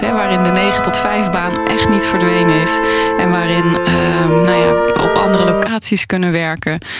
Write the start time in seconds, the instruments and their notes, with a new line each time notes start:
0.00 bassoon G#3, clarinet B3, oboe B4, flute E5
1.43 bassoon A3, clarinet E4, oboe A4, flute C5
3.52 bassoon F3, clarinet F4
4.25 bassoon A#3, oboe A#4, flute D5
4.95 bassoon A3, clarinet G4, flute D#5
5.31 bassoon G3